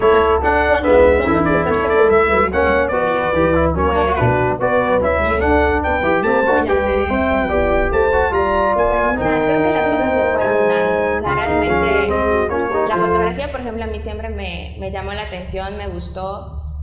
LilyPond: <<
  \new Staff \with { instrumentName = "trumpet" } { \time 4/4 \tempo 4 = 144 cis''4 fis''4 e''4. d''8 | cis''8 d''8 e''4 fis''4 d''4~ | d''4 cis''4 b'4 d''4 | e''4 fis''4 g''4 a''4 |
g''2. a''4 | ais''4 gis''4 g''2~ | g''4 gis''2 f''4~ | f''4 dis''4 cis''4 c''4 | }
  \new Staff \with { instrumentName = "horn" } { \time 4/4 a'2 b'4 a'8 gis'8 | a'4. b'8 cis''4 b'4~ | b'4 ais'4 fis'4 b'4~ | b'8 a'4. b'4 c''4 |
b'4 e''4 d''4 c''4 | d''2 ais'2 | c''2. gis'4~ | gis'4. fis'8 f'8 g'8 a'4 | }
  \new Staff \with { instrumentName = "trombone" } { \time 4/4 e'4 d'4 b4 e'4~ | e'2 cis'4 fis'4 | g'8 e'8 cis'8 d'16 fis'16 d'4 fis'4 | e'4 d'4. g'4 fis'8 |
g'4 c''4 g'4. fis'8 | f'2 dis'2~ | dis'2. f'8 dis'8 | cis'4 c'4 cis'8 dis'8 f'4 | }
  \new Staff \with { instrumentName = "tuba" } { \time 4/4 a4 d'4 gis4 e4 | a2 ais4 b4 | e4 fis4 b,4 b4 | cis'4 d'4 b8 e'8 c'8 d'8 |
g4 c'4 b4 a4 | g4 ais4 dis4 dis'8 d'8 | c'8 ais8 gis2 cis8 dis8 | f8 g8 gis4 ais4 f4 | }
>>